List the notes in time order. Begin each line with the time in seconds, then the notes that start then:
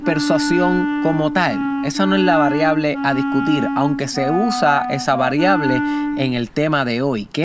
0.00 D4
1.44 C#4
1.93 D4
2.89 C#4
4.11 B3
5.08 A#3
5.34 D4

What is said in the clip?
persuasión como tal. Esa no es la variable a discutir, aunque se usa esa variable en el tema de hoy, que